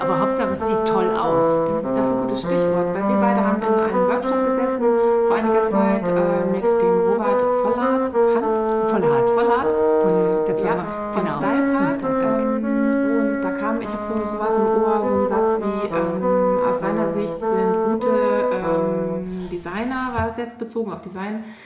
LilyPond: \new Staff \with { instrumentName = "bassoon" } { \time 4/4 \tempo 4 = 100 c'4 a4 e4 c4 | f4 g4 a8 b8 c'4 | ais4 a8 g8 f4 ais4 | b4 c'8 ais8 a4 ais4 |
dis2 gis4 cis'4 | c'4 cis'2 gis4 | a4 b8 a8 gis8 e8 b4 | e4 a4 b4 e4 | }